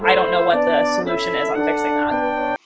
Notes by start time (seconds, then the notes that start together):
0.00 A3 E4 C5
0.51 B3 D4 D5
1.02 C#4 E4 A4 E5
1.54 D4 F#5
2.10 B3 B4 G5
2.34 C#5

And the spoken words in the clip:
I don't know what the solution is on fixing that.